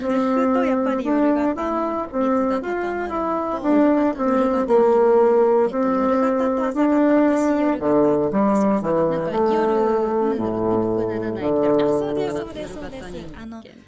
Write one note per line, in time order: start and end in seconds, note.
0.00 1.03 C4
1.03 1.55 D4
1.55 2.07 E4
2.12 2.62 C4
2.62 3.08 F4
3.08 3.60 E4
3.62 4.14 D4
4.17 4.66 C4
4.66 5.70 A#3
5.70 6.73 C4
6.73 7.77 D4
7.79 8.30 D3
8.31 8.81 G3
8.81 9.31 E3
9.31 10.34 A3
10.37 11.39 A2
11.39 12.42 D3